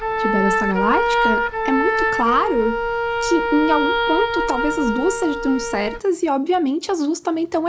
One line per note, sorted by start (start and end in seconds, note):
0.00 0.74 A4
0.74 1.49 A#4
1.52 2.24 A4
2.24 5.99 A#4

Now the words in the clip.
de Battlestar Galactica, é muito claro que em algum ponto talvez as duas sejam certas e obviamente as duas também estão